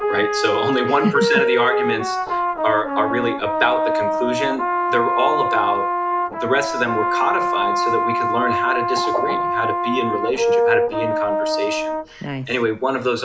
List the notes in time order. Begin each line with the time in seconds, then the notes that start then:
0.00 G#4
1.14 A#4
1.69 G#4
1.98 F#4
2.29 F4
2.56 D#4
2.84 C#4
3.43 D#4
4.58 F4
6.32 E4
6.87 F4
10.35 A#3
10.91 D#4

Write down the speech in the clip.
Right, so only one percent of the arguments are are really about the conclusion. They're all about the rest of them were codified so that we could learn how to disagree, how to be in relationship, how to be in conversation. Nice. Anyway, one of those